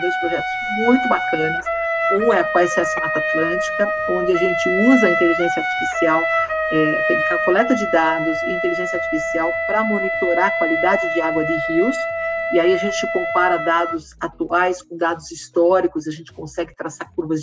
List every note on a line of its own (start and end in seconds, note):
0.00 1.61 F#5
1.65 2.18 E5
2.19 4.33 D#5
4.33 5.40 E5
5.40 5.93 F#5
5.93 6.47 E5
6.48 7.55 D#5
7.57 14.00 E5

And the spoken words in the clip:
dois projetos muito bacanas. Um é com a SS Mata Atlântica, onde a gente usa a inteligência artificial, é, coleta de dados e inteligência artificial para monitorar a qualidade de água de rios e aí a gente compara dados atuais com dados históricos, a gente consegue traçar curvas